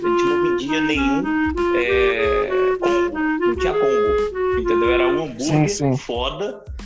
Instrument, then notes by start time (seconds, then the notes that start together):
clarinet
0.00 F4
0.65 D#4
0.93 C#4
1.21 D#4
1.54 F4
1.85 G4
2.15 G#4
2.46 F#4
2.79 F4
3.11 D#4
3.38 F4
3.56 F#4
3.70 G#4
4.31 F#4
4.61 F4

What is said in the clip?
A gente não vendia nenhum é, combo. Não tinha combo. Entendeu? Era um hambúrguer Sim, sim. foda